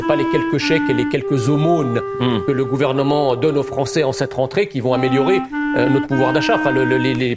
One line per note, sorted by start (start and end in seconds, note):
0.00 0.57 E4
0.58 1.15 D4
1.15 4.89 G4
4.89 5.47 C4
5.50 6.07 D4
6.08 7.20 D#4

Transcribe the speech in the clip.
n'est pas les quelques chèques et les quelques aumônes hmm. que le gouvernement donne aux Français en cette rentrée qui vont améliorer euh, notre pouvoir d'achat. Enfin, les,